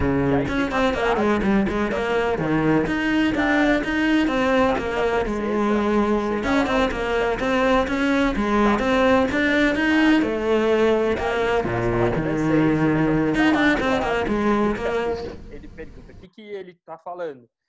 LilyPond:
\new Staff \with { instrumentName = "cello" } { \time 4/4 \tempo 4 = 126 cis4 cis'8 c'8 ais8 gis8 g8 gis8 | ais4 dis4 dis'4 d'4 | dis'4 c'4 ais4 gis4~ | gis4. cis'8 c'8 ais4 c'8~ |
c'8 cis'4 gis4 c'4 d'8~ | d'8 dis'4 a2 ais8~ | ais8 ais,4 dis2~ dis8 | dis'8 d'8 c'8 ais8 gis4 ais4 | }